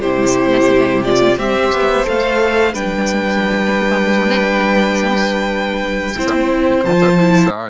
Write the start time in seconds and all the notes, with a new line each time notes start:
0.00 C3 E4 G4 C5
1.03 F4 D5
1.37 C4 G4 C5 E5
1.71 B3
2.04 A3 A4 F5
2.73 G3 D4 B4 G5
6.15 C4 E4 C5
6.84 F3 F4 A5
7.19 E4